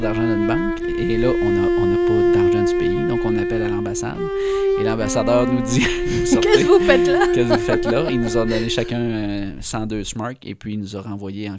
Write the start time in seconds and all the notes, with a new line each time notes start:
0.00 E4
0.80 F4
4.15 G4
4.98 C4
5.81 F4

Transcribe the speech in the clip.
d'argent d'une banque. Et là, on n'a on a pas d'argent du pays. Donc, on appelle à l'ambassade. Et l'ambassadeur nous dit Qu'est-ce que vous faites là? Qu'est-ce que vous faites là? Il nous a donné chacun euh, 102 Smark et puis il nous a renvoyé en